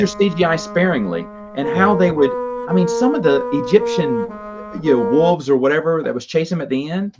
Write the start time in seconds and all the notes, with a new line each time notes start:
0.01 G#3
1.61 A#3
2.15 B3
2.68 A#3
3.21 B3
3.78 A#3
4.27 G#3
4.84 A#3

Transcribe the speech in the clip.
your CGI sparingly, and how they would. I mean, some of the Egyptian, you know, wolves or whatever that was chasing him at the end.